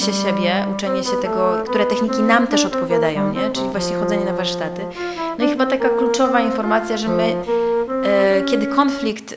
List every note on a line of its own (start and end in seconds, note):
0.00 0.82 G3
0.85 1.03 C4
1.03 1.23 B3
1.23 1.65 A3
1.65 2.07 B3
2.07 2.48 C4
2.49 2.69 D4
2.70 2.88 C4
2.88 3.08 A#3
3.14 3.34 G3
3.34 3.53 C4
3.53 3.74 C3
3.74 4.94 F3
4.94 5.15 F4
5.15 5.36 E4
5.39 5.57 D4
5.57 5.77 C4
5.78 6.19 A#3
6.19 6.60 C4
6.60 7.02 F4
7.05 7.45 F3
7.45 7.86 A#3
7.86 8.27 C4
8.28 9.10 C#4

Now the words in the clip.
się siebie, uczenie się tego, które techniki nam też odpowiadają, nie? czyli właśnie chodzenie na warsztaty. No i chyba taka kluczowa informacja, że my, e, kiedy konflikt